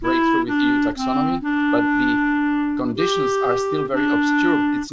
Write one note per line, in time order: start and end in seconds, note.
0.02 0.46 E4
0.46 0.94 D4
0.95 1.41 C4
1.41 2.95 D4
2.95 3.90 G4
3.91 4.86 D4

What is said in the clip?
breakthrough with EU taxonomy, but the conditions are still very obscure. It's